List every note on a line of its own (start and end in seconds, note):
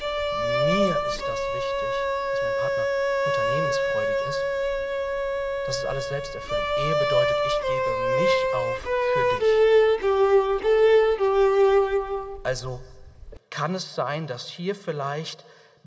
0.00 1.18 D5
1.19 6.48 C#5
6.48 7.61 D5
7.61 8.79 C5
8.84 9.40 B4
9.40 9.98 A4
10.01 10.60 G4
10.62 11.17 A4
11.17 12.35 G4